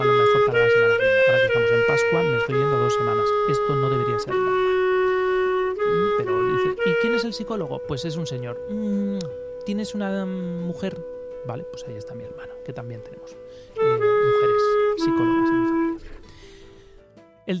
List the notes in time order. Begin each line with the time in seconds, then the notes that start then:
0.00 G#4
0.51 A#4
0.99 C5
1.48 A#4
2.50 G#4
4.28 F#4
5.75 G#4
6.23 F#4
6.77 A#4
7.24 B4
13.75 A4
13.98 G#4
14.97 E4